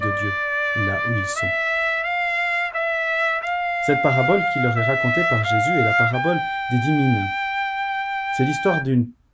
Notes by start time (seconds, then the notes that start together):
0.00 D5
1.35 E5
2.03 F5
2.73 E5
3.42 F5
4.75 E5
5.44 F5
6.13 G5